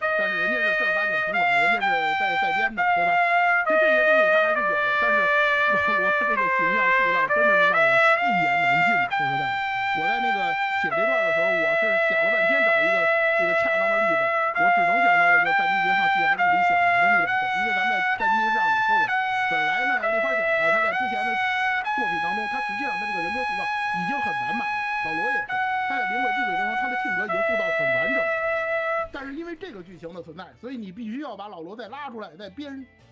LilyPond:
\new Staff \with { instrumentName = "trumpet" } { \time 4/4 \tempo 4 = 66 dis''4. f''8 g''4 f''4 | dis''4 d''2 c''4 | d''8 e''8 f''4 g''2 | e''1 |
f''4 g''4 f''4 fis''4 | a''4 fis''4 e''4 fis''4 | gis''1 | fis''2 e''2 | }